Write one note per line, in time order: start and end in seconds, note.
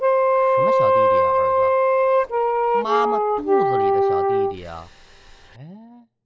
0.00 2.26 C5
2.29 2.84 A#4
2.84 3.41 G#4
3.43 4.56 G4